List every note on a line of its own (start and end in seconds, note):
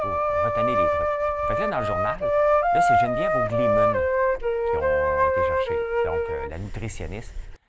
0.00 1.72 D5
1.72 2.15 D#5
2.20 2.62 D5
2.62 3.06 F5
3.06 3.49 D#5
3.51 3.93 D5
3.93 4.37 C5
4.41 4.81 A#4
4.81 5.65 C5
5.65 6.52 A#4